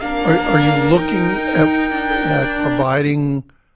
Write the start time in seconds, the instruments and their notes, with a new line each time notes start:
0.00 cello A#3, viola D4, violin A#4 F5
0.93 viola D#4, cello D#4, violin G5
1.90 cello D4
2.40 viola D4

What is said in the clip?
are, are you looking at at providing